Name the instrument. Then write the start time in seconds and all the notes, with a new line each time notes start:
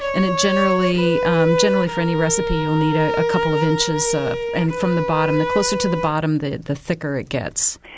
violin
0.00 C#5
0.97 B4
1.86 A#4
4.69 B4